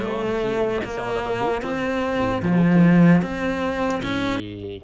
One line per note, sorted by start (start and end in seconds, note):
0.00 0.80 A3
0.84 1.61 A#3
1.61 2.41 C4
2.42 3.21 F3
3.21 4.01 C4
4.02 4.40 C#4